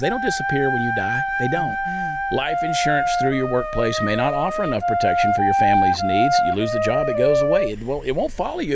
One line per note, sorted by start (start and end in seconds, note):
0.00 2.45 G5
2.45 3.29 F5
3.29 4.75 D#5
4.80 5.37 F5
5.37 5.95 G5
5.97 6.55 F5
6.57 7.14 D#5
7.14 7.72 D5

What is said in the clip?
They don't disappear when you die. They don't. Life insurance through your workplace may not offer enough protection for your family's needs. You lose the job, it goes away. It won't, it won't follow you